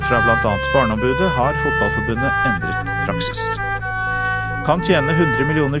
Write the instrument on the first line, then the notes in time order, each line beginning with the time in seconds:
oboe
0.00 G4
0.47 C5
0.97 B4
1.42 A4
2.15 G4
2.60 F#4
2.85 G4
3.09 B4
3.36 A4
3.56 G4
3.80 F#4
4.77 A4